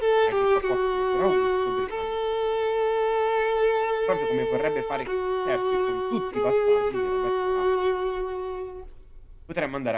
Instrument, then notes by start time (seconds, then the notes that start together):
violin
0.00 A4
0.31 G4
0.63 F#4
1.89 A4
5.06 F#4
6.33 G#4
6.93 F#4